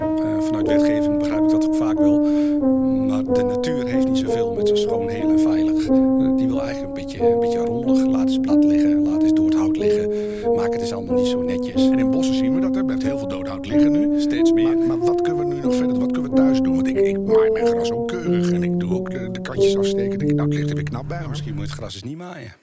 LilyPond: \new Staff \with { instrumentName = "tuba" } { \time 4/4 \tempo 4 = 92 dis'4 d'4 dis'4 d'4 | c'4 b4 c'8 ais8 gis8 ais8 | dis'4 c'4 cis'4 ais4 | c'4 d'4 dis'4 gis4 |
ais4 b4 c'2 | cis'4 d'4 e'4 f'4 | b4 c'4 g8 a8 ais4 | f4 fis4 g4 d4 | }